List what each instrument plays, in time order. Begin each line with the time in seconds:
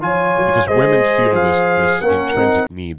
0.00 tuba F3, trombone F4, horn C#5, trumpet G#5
0.37 tuba F#3
0.66 tuba G#3, trombone G#4, horn C5, trumpet D#5
1.31 tuba F3, trumpet F5
2.01 tuba A#3, trombone C#4, horn A#4, trumpet F#5
2.35 tuba C4, trombone D#4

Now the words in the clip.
Because women feel this this intrinsic need.